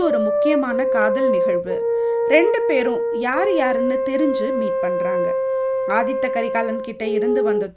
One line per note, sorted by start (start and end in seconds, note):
0.00 0.67 D5
0.67 1.66 C5
1.66 3.31 A#4
3.31 6.98 C5
7.00 7.66 G#4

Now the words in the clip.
ஒரு முக்கியமான காதல் நிகழ்வு. ரெண்டு பேரும் யார் யாருன்னு தெரிஞ்சு மீட் பண்ணுறாங்க ஆதித்த கரிகாலன் கிட்ட இருந்து வந்த